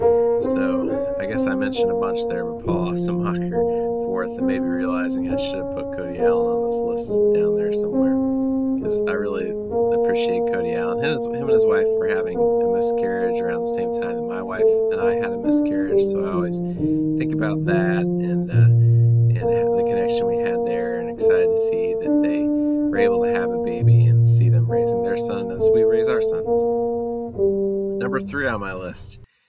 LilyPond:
\new Staff \with { instrumentName = "tuba" } { \time 4/4 \tempo 4 = 68 ais8 c'8 cis'8 c'8 ais4 f4 | ais4 c'4 cis'4 ais4 | gis4 c'4 gis4 ais4~ | ais4 a4 ais2~ |
ais8 a8 ais8 d'8 g8 f8 dis4 | f4 ais,4 ais2 | a4 d'4 ais4 ais,4 | ais4 a4 ais4 g4 | }